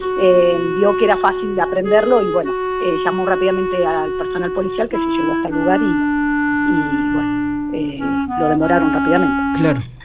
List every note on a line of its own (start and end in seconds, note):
0.00 1.82 F#4
1.82 2.42 G#4
2.42 4.87 F#4
4.90 5.48 E4
5.48 7.93 D4
7.96 8.27 C#4
8.27 8.57 B3
8.58 9.80 C#4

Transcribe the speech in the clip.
vio que era fácil de aprenderlo y bueno, llamó rápidamente al personal policial que se llevó hasta el lugar y, y bueno, eh, lo demoraron rápidamente. Claro.